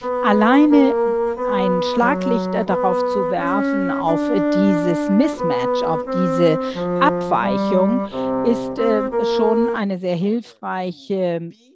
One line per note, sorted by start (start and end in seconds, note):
0.01 0.68 B3
0.70 1.36 A#3
1.36 2.00 B3
2.00 2.66 F#3
2.66 3.34 B3
3.37 4.04 C#4
4.06 5.37 D4
5.37 6.04 B3
6.05 6.73 C4
6.74 7.40 F3
7.40 8.07 G3
8.10 8.76 C3
8.76 9.10 C4
9.10 9.76 A#3